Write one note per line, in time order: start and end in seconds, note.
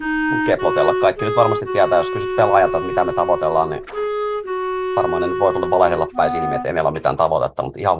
0.00 0.54 D#4
0.55 1.11 F#4
1.16 1.63 G#4
1.63 3.85 F#4
3.91 4.43 G#4
4.43 6.10 F#4
6.11 6.65 B3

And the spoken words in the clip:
keplotella. Kaikki nyt varmasti tietää, jos kysyt pelaajalta, että mitä me tavoitellaan, niin varmaan ne voi tulla valehdella päin silmiä, että ei meillä ole mitään tavoitetta, mutta ihan